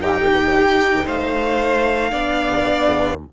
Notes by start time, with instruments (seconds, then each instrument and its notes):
0.00 cello D#4, viola D#4, violin G4 G5
1.05 cello A3, violin C5 F5
2.11 cello B3, viola D4, violin D5